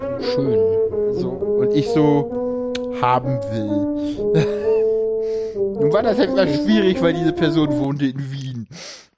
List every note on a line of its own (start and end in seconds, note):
0.00 0.21 C#4
0.22 0.44 B3
0.44 0.90 A3
0.90 1.13 G#3
1.16 1.39 F#3
1.40 1.86 G#3
1.86 2.29 A#3
2.29 3.22 B3
3.23 3.68 C#4
3.68 4.14 D4
4.17 4.62 G#3
4.62 5.54 A3
5.54 5.75 G3
5.75 5.98 A3
6.00 6.23 B3
6.26 6.45 C4
6.45 6.68 D4
6.69 6.92 E4
6.94 7.12 C4
7.12 7.35 F4
7.37 7.60 E4
7.66 7.84 D4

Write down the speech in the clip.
Oh, schön. So, und ich so haben will. Nun war das etwas Okay. schwierig, weil diese Person wohnte in Wien.